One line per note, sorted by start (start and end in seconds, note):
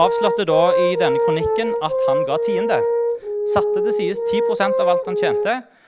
0.00 0.44 A#4
0.48 0.93 C5
0.94 1.38 A#4
1.38 1.60 A4
1.60 1.83 A#4
1.87 2.28 C5
2.28 3.20 A#4
3.22 4.13 G#4
4.13 4.58 A#4
4.58 5.03 C5
5.03 5.48 G#4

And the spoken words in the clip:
avslørte da i denne kronikken at han ga tiende. Satte til side 10 av alt han tjente